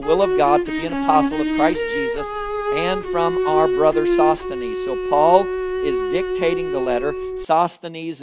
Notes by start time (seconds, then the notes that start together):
0.02 G#4
0.21 F#4
0.45 F4
0.66 D#4
0.88 C#4
1.31 D#4
1.74 A#4
2.17 G#4
3.03 F#4
3.92 F4
4.40 F#4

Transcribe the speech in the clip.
will of God to be an apostle of Christ Jesus, and from our brother Sosthenes. So Paul is dictating the letter, Sosthenes